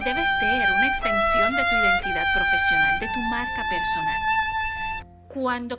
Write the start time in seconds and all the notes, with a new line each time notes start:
0.00 G5
1.01 E5
1.51 F5
2.02 G5
3.00 A5